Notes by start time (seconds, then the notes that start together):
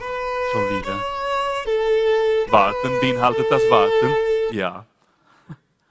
0.00 B4
0.83 C#5
1.65 A4
2.48 B4
3.30 A4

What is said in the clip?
Schon wieder. Warten beinhaltet das Warten? Ja.